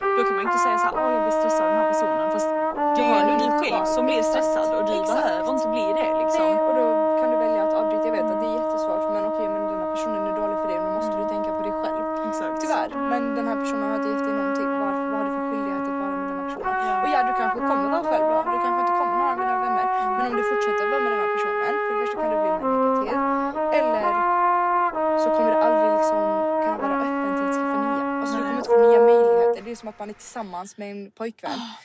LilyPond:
\new Staff \with { instrumentName = "trombone" } { \time 4/4 \tempo 4 = 65 g'8 f'8 dis'2 d'4 | dis'1~ | dis'1~ | dis'2 cis'2~ |
cis'2 fis'4 cis'8 dis'8 | f'4 fis'4 gis'2 | dis'8 c'8 cis'8 dis'8 f'4 dis'4~ | dis'4 cis'2 ais4 | }